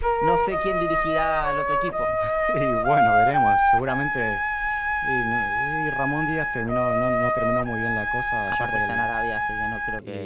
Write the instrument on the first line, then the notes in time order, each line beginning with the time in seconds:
flute
0.02 A#4
0.50 D#5
1.43 C#5
1.91 D#5
2.83 F5
3.32 G5
3.85 G#5
6.68 D#5
7.64 G#5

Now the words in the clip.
no sé quién dirigirá al otro equipo. Y bueno, veremos. Seguramente. Y, no- y Ramón Díaz terminó, no, no terminó muy bien la cosa. Aparte por está el- en Arabia, así que no creo que...